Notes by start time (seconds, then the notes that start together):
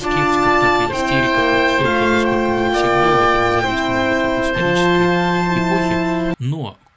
0.00 D4 F4 D5 A5
0.89 C4 E4 C5 G5
1.33 A#3
1.82 A3 F4 F5
2.25 G5
2.73 A#3 D5
3.63 C4 E4 C5
4.53 F3 F4 A5
5.47 E4